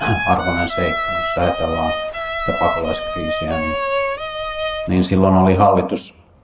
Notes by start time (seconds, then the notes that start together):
0.00 G#5
0.39 F#5
0.69 E5
1.40 D#5
2.13 E5
2.83 D#5
3.50 C#5
4.17 D#5